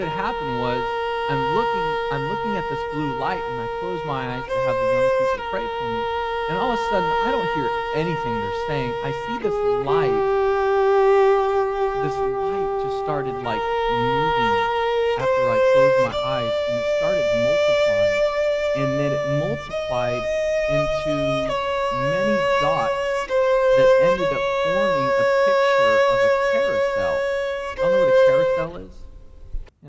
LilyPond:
\new Staff \with { instrumentName = "violin" } { \time 4/4 \tempo 4 = 67 ais'1~ | ais'4 c''4 ais'2~ | ais'2~ ais'8 gis'8 g'4~ | g'2. ais'4~ |
ais'4 c''4 d''2~ | d''2 dis''2 | cis''2 c''4 cis''4~ | cis''2. c''4 | }